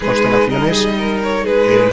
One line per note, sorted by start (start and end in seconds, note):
0.00 0.49 G#3
0.00 1.92 D#4
0.00 0.48 G#4
0.00 0.49 B4
0.49 1.45 G3
0.49 0.69 A#4
0.49 1.21 D#5
0.69 0.94 G#4
0.98 1.43 A#4
1.23 1.46 C#5
1.43 1.92 G#3
1.43 1.92 G#4
1.43 1.92 B4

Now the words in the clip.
constelaciones el